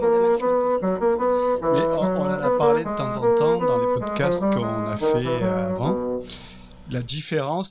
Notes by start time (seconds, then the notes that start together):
0.00 A#3
0.39 B3
0.81 F#3
0.99 A#3
1.17 B3
1.61 E3
2.00 F#3
2.41 B3
2.60 A#3
2.84 G#3
3.20 A#3
3.58 B3
4.00 G#3
4.21 F3
4.39 G3
4.59 G#3
4.99 D#3
5.24 E3
5.40 F#3
5.82 B2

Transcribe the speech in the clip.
un mauvais management en fait. Mais on, on, en a parlé de temps en temps dans les podcasts qu'on a fait avant. La différence